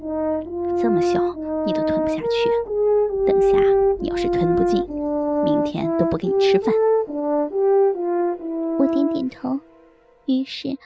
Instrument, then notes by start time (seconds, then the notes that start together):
horn
0.00 D#4
0.45 F4
1.33 D#4
2.20 A#4
2.66 G#4
3.09 G4
3.99 F4
4.88 D4
5.74 E4
6.22 G4
6.62 A4
7.07 D4
7.50 G4
7.94 F4
8.39 E4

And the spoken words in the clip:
这么小，你都吞不下去。等下你要是吞不进，明天都不给你吃饭。我点点头，于是